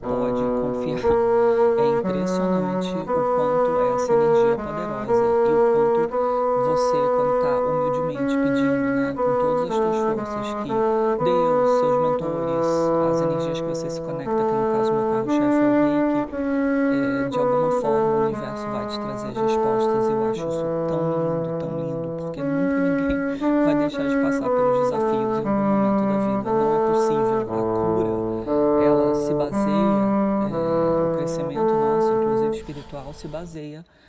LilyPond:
\new Staff \with { instrumentName = "bassoon" } { \time 4/4 \tempo 4 = 59 b,4 ais4 fis4 b4 | ais8 gis8 ais4 b2 | cis'4 b8 a8 gis8 a8 b4 | e2 a4 d'4 |
cis'4 b8 a8 gis4 a4 | e2 cis'4 d'8 cis'8 | b8 a8 g4 a4 a,4 | d4 g4 e4 a4 | }